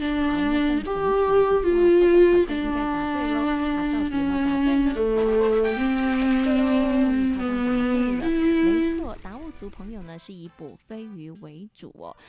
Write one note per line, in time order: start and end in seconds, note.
0.00 0.82 D4
0.86 1.63 G4
1.63 2.45 F4
2.48 4.11 D4
4.11 4.93 C#4
4.95 5.76 A3
5.76 7.39 C4
7.39 8.21 B3
8.22 9.04 E4